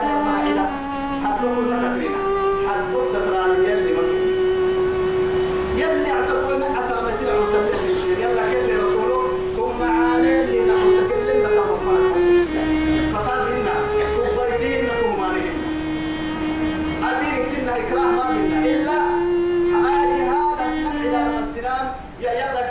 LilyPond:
\new Staff \with { instrumentName = "viola" } { \time 4/4 \tempo 4 = 89 d'4 cis'4 b4 g'4 | fis'1~ | fis'2~ fis'8 gis'4 fis'8~ | fis'2~ fis'8 e'4 fis'8~ |
fis'8 gis'4 fis'8 f'8 dis'4 gis'8~ | gis'4. ais'4 dis'4.~ | dis'2~ dis'8 f'8 dis'4 | f'2~ f'8 dis'8 d'4 | }